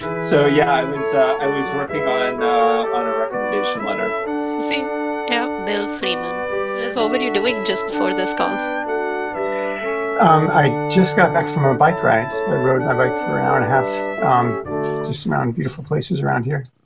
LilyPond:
<<
  \new Staff \with { instrumentName = "trumpet" } { \time 4/4 \tempo 4 = 127 b'2 cis''4 d''4 | e''4 cis''4 a'4 d''4 | e''4 fis''2.~ | fis''8. d''2 e''4~ e''16~ |
e''8. fis''4 g''4 fis''4 e''16~ | e''4.~ e''16 fis''2~ fis''16~ | fis''4 a''2 fis''4~ | fis''4 e''2 d''4 | }
  \new Staff \with { instrumentName = "horn" } { \time 4/4 gis'2 a'2 | b'4 a'4 cis''4 b'4 | a'1~ | a'8. b'2 a'4~ a'16~ |
a'4.~ a'16 b'4 fis'4 b'16~ | b'8. a'2.~ a'16~ | a'2 cis''4 a'4 | b'2 a'8 g'8 fis'4 | }
  \new Staff \with { instrumentName = "trombone" } { \time 4/4 e'2. fis'4 | e'4. fis'8 g'4 fis'4 | e'4 d'2.~ | d'8. fis'4 g'4 fis'4 e'16~ |
e'8. d'2.~ d'16~ | d'8. cis'4 d'2~ d'16~ | d'4 e'2 d'4~ | d'2 cis'4 a4 | }
  \new Staff \with { instrumentName = "tuba" } { \time 4/4 e2 a4 gis8 fis8 | gis4 a2 b4 | cis'4 d'2.~ | d'8. b4 g4 d'4 cis'16~ |
cis'8. d'4 b4 a4 g16~ | g8. a4 d2~ d16 | d'4 cis'4 a4 d'8 cis'8 | b8 a8 g4 a4 d4 | }
>>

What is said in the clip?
so yeah, I was uh, I was working on uh, on a recommendation letter. See, yeah, Bill Freeman. So what were you doing just before this call? Um, I just got back from a bike ride. I rode my bike for an hour and a half, um, just around beautiful places around here.